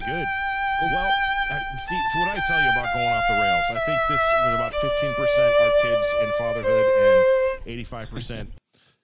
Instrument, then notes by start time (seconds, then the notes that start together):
violin
0.00 G5
1.87 A5
2.35 G5
2.83 F5
3.74 E5
4.72 D5
6.63 C5